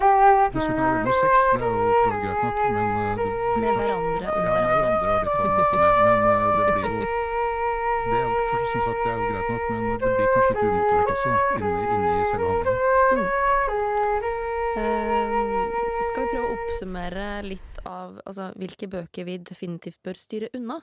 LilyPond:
\new Staff \with { instrumentName = "flute" } { \time 4/4 \tempo 4 = 114 g'4 dis'4 c''4 ais'4 | gis'2 ais'2 | dis''2 d''2~ | d''4 ais'2.~ |
ais'2. c''4 | gis'4 cis''4 gis'4. ais'8 | c''4 cis''4 gis'4 ais'4~ | ais'1 | }